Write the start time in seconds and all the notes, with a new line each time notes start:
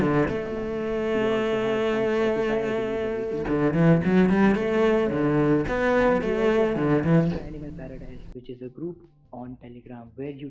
0.00 D3
0.28 A3
3.48 D3
3.73 E3
4.04 F#3
4.29 G3
4.55 A3
5.10 D3
5.68 B3
6.21 A3
6.76 D3
7.04 E3